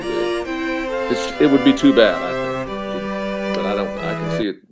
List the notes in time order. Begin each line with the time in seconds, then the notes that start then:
0.00 A#3 F4 D5 A#5
0.44 C4 E4 C5 G5
0.87 A4 F5
1.32 B3 G4 D5
1.77 C4 C5 E5
2.24 C3
2.66 G3 B4 D5
3.96 E3 G#4 E5
4.23 D5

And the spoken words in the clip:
big. It's it would be too bad, I think. To, but I don't. I can see it